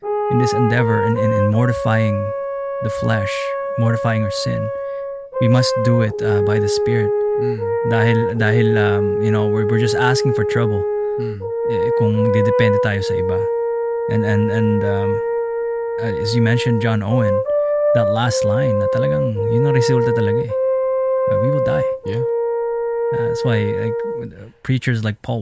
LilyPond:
\new Staff \with { instrumentName = "horn" } { \time 4/4 \tempo 4 = 79 gis'4 ais'8 c''8 cis''2~ | cis''2. c''4 | gis'2 ais'4 gis'4~ | gis'2. ais'4 |
b'4 ais'2.~ | ais'2~ ais'8 c''8 d''4 | c''4. ais'4. c''4~ | c''4 ais'2. | }